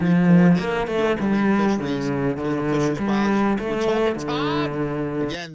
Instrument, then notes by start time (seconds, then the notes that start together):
cello
0.00 F3
0.58 A#3
0.87 A3
1.20 G3
1.79 C#3
2.37 D3
2.98 G3
3.58 A3
4.15 D3